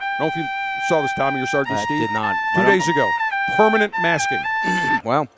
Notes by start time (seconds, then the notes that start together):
0.00 G5
1.65 A#5
2.22 A5
2.79 A#5
3.18 A5
3.31 G5
3.92 A5
4.18 G5
4.44 A5